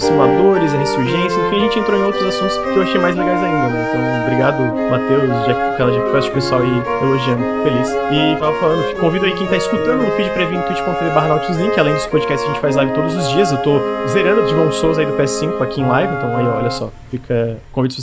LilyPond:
<<
  \new Staff \with { instrumentName = "flute" } { \time 4/4 \tempo 4 = 114 g'4 ais'4 c''4 d''4~ | d''4 dis''4 f''4 g''4~ | g''4 dis''4 f''4 dis''4 | cis''2 dis''4 f''4 |
cis''2 dis''2 | f''2 dis''4 cis''4 | dis''4 f''4 dis''2~ | dis''2 f''2 | }
  \new Staff \with { instrumentName = "violin" } { \time 4/4 d'4 g'8 ais'4 a'8 ais'4 | d''4 c''4 ais'2~ | ais'4 gis'2~ gis'8 fis'8 | f'4 ais'4 gis'2 |
ais'8 c''8 cis''2 c''4 | cis''2 c''4 ais'4 | gis'1~ | gis'1 | }
  \new Staff \with { instrumentName = "trombone" } { \time 4/4 ais4 d'4 f'2 | g'2 f'4 dis'4~ | dis'2 cis'4 c'4 | cis'4 f'4 dis'4 cis'8 dis'8 |
f'4 gis'4 ais'4 gis'4~ | gis'2. f'4 | dis'4 cis'4 c'2~ | c'2 cis'4 c'4 | }
  \new Staff \with { instrumentName = "tuba" } { \time 4/4 g2 f4 ais4 | b4 c'4 d'4 dis'4~ | dis'4 c'4 cis'4 gis4 | cis4 ais4 c'4 cis'8 c'8 |
ais8 gis8 fis8 f8 fis8 dis8 gis4 | cis'2 gis4 ais4 | c'4 cis'4 gis2~ | gis2 cis2 | }
>>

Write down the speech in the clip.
de simuladores, a ressurgência, no fim a gente entrou em outros assuntos que eu achei mais legais ainda, né, então obrigado, Matheus, o canal Jack Frost, o pessoal aí elogiando, fico feliz. E tava falando, convido aí quem tá escutando no feed pra vir em twitch.tv barra Link, além dos podcasts a gente faz live todos os dias, eu tô zerando Demon Souls aí do PS5 aqui em live, então aí, ó, olha só, fica, convido se